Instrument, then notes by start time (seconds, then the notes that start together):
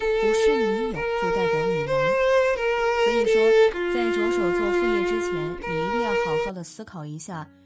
violin
0.00 A4
0.94 A#4
1.86 C5
2.55 A#4
3.24 A4
3.72 F4
5.62 A#4